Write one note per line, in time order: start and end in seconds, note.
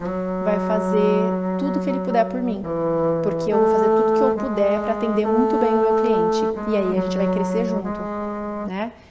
0.00 2.58 F#3
2.63 3.49 E3
3.49 4.35 A3
4.35 5.22 G#3
5.22 6.53 A3
6.55 6.94 G#3
6.94 7.81 F#3
7.83 8.69 G#3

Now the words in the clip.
vai fazer tudo que ele puder por mim, porque eu vou fazer tudo que eu puder para atender muito bem o meu cliente. E aí a gente vai crescer junto, né?